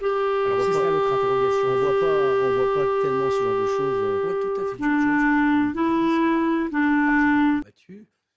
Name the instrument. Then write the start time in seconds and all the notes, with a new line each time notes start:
clarinet
0.00 G4
4.79 D4
5.74 E4
6.70 D4